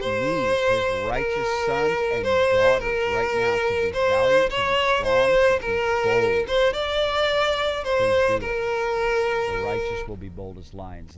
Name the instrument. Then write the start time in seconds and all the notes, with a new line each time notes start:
violin
0.00 C5
1.13 A#4
2.23 C5
2.79 A#4
3.93 C5
4.50 C#5
5.03 C5
5.61 A#4
6.47 C5
6.73 D5
7.84 C5
8.40 A#4